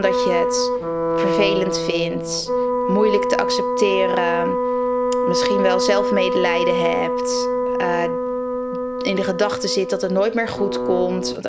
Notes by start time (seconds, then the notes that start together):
0.00 B3
0.80 E3
2.44 B3
10.54 B2